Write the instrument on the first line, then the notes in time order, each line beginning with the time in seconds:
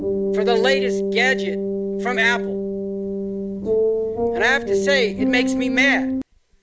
tuba
0.00 G3
3.64 A3
4.15 A#3
4.66 G3
5.18 C4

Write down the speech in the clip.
for the latest gadget from Apple. And I have to say, it makes me mad.